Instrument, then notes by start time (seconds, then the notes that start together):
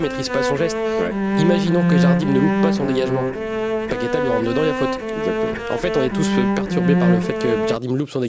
cello
0.00 C4
0.27 B3
0.57 A3
1.10 G3
1.67 F3
2.21 G3
2.78 C3
3.33 A3
3.91 B3
4.44 C4
4.99 A3
5.56 A#3
5.82 A3
6.10 G3
6.69 F3
7.21 A3